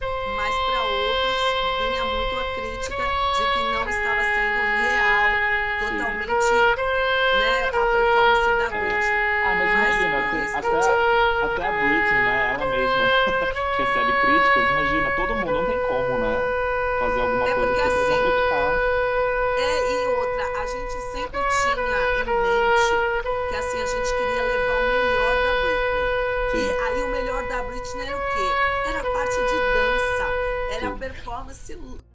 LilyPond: \new Staff \with { instrumentName = "oboe" } { \time 4/4 \tempo 4 = 62 c''2. cis''4 | gis'2~ gis'8 ais'8 c''4 | ais'4 gis'2 ais'4 | gis'4 c''4 cis''2 |
b'1~ | b'2 cis''8 b'8 ais'4 | b'1~ | b'4 cis''4 b'2 | }